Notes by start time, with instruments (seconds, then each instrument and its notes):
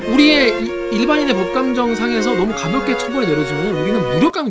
0.00 cello A3, viola F4, violin C5 D#5
0.34 violin F5
0.63 cello A#3, violin A#4 C#5
1.83 cello D#4, viola F#4, violin F#5
2.15 violin C5
2.47 cello C#4, viola G#4, violin C#5 F5
2.80 cello B3
3.08 cello A#3, viola F#4, violin F#5
3.70 cello B3, violin B4 D#5